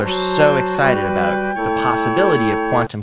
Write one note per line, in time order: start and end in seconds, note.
0.00 0.80 F#3
0.00 1.54 F#4
0.00 0.77 C5
0.00 0.80 A5
0.79 1.56 G3
0.79 1.55 B4
0.79 2.87 G5
1.54 2.87 A3
1.54 2.87 E4
1.54 2.87 C#5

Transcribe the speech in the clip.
are so excited about the possibility of quantum